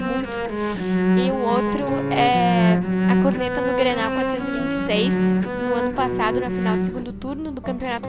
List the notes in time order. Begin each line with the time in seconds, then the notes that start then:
0.00 C4
0.24 A#3
0.49 G#3
0.79 F#3
1.29 G#3
1.80 C#3
2.33 F3
2.81 F#3
3.37 B3
3.91 C4
4.38 C#4
4.90 F#3
5.44 B3
5.94 B2
6.45 F#3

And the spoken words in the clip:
muito. E o outro é a corneta no Grenal 426, no ano passado, na final do segundo turno do Campeonato